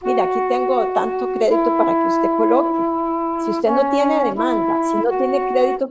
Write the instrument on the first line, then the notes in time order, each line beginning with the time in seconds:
saxophone
0.01 F#4
1.46 E4
3.62 C#4
4.34 E4
5.05 F#4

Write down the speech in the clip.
Mira, aquí tengo tanto crédito para que usted coloque. Si usted no tiene demanda, si no tiene crédito